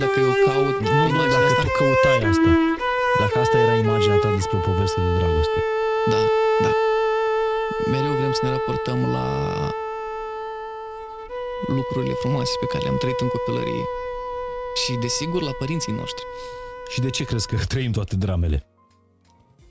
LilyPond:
\new Staff \with { instrumentName = "violin" } { \time 4/4 \tempo 4 = 109 g'4. a'8 b'4 c''4 | e'4 b'4 a'4 gis'4 | a'1~ | a'1~ |
a'1~ | a'8 b'2.~ b'8~ | b'1~ | b'1 | }